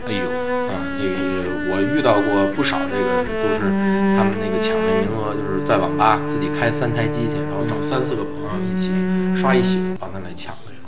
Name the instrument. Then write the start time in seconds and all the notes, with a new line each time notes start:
cello
0.00 B3
0.71 C#4
1.46 D4
2.55 C#4
2.89 B3
3.27 A3
3.60 G3
4.33 A3
5.05 D3
8.51 F#3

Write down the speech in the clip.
哎呦，啊，那个我遇到过不少，这个都是他们那个抢那名额，就是在网吧自己开三台机器，然后找三四个朋友一起刷一宿，帮他来抢这